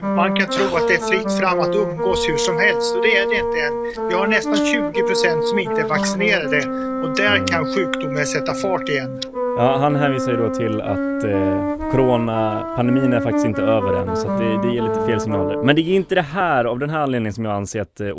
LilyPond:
\new Staff \with { instrumentName = "bassoon" } { \time 4/4 \tempo 4 = 122 g4 c'8 ais8 a8 g8 f4 | ais1 | a4 d'4 ais4. a8 | g8 f8 c'2.~ |
c'2. b4 | c'2 cis'4 d'4 | dis'4 e'4 cis'4 d'8 cis'8 | b8 a8 g4 a4 d4 | }